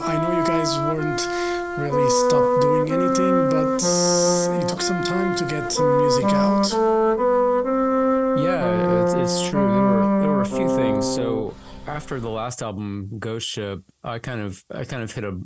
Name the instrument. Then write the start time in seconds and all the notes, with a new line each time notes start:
bassoon
0.00 E4
0.97 F4
1.89 B3
2.88 C4
3.81 F3
4.76 F4
5.75 B3
6.20 G3
6.69 A3
7.16 B3
7.63 C4
8.58 F3
9.52 G3
10.49 C3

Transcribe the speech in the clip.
I know you guys weren't really stopped doing anything, but it took some time to get some music out. Yeah, it's it's true. There were there were a few things. So after the last album, Ghost Ship, I kind of I kind of hit a,